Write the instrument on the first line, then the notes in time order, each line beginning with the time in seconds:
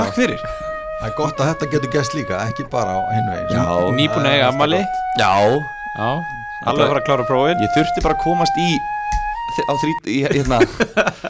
flute
0.00 D#5
1.33 C#5
2.70 F#5
3.34 D#5
4.33 E5
4.68 F#5
5.36 G#5
6.67 D#5
7.33 F5
8.02 G5
8.68 G#5
9.34 A#5